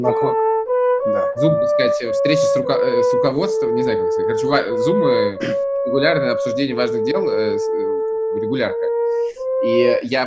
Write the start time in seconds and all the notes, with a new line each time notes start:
0.02 A4
0.66 B4
0.99 C#5
1.35 D5
2.03 C#5
2.63 B4
3.32 A4
4.66 B4
5.34 C#5
6.68 A4
8.65 A#4
9.36 C5